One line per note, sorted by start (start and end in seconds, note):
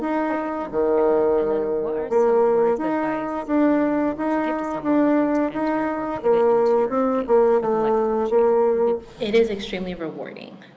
0.00 0.69 D#4
0.71 2.08 D#3
2.08 2.77 A#3
2.77 3.46 D#4
3.46 4.15 D4
4.17 4.82 D#4
4.82 5.51 D4
5.53 6.22 D#4
6.22 6.89 A#3
6.89 7.23 C4
7.27 7.61 A#3
7.61 8.29 A3
8.29 8.98 A#3